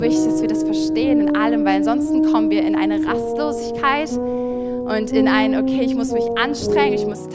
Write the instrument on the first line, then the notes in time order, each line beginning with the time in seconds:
tuba
0.00 D#4
1.02 D4
2.04 D#4
3.07 A#3
4.09 B3
5.10 C4
6.09 A#3
6.61 G#3